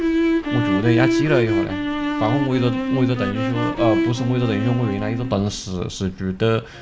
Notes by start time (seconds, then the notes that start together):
0.00 E4
0.44 D4
0.83 E4
1.27 F4
1.47 E4
1.69 D4
2.49 C4
3.15 B3
3.34 C4
3.54 D4
3.77 E4
4.14 C4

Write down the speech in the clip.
我觉得要记录一下嘞。包括我一个我一个同学，呃，不是我一个同学，我原来一个同事是住的，